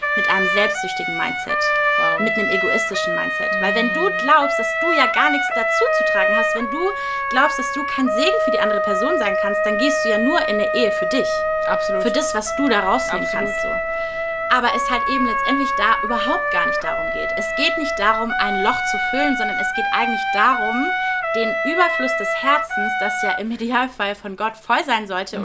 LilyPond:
\new Staff \with { instrumentName = "trumpet" } { \time 4/4 \tempo 4 = 82 d''4 fis''4 d''4 e''4 | dis''2 e''4 fis''8 e''8 | dis''4 cis''2 dis''4~ | dis''1~ |
dis''4 e''2. | cis''2 d''4 e''4~ | e''4 fis''2 g''4 | fis''4 e''2 fis''4 | }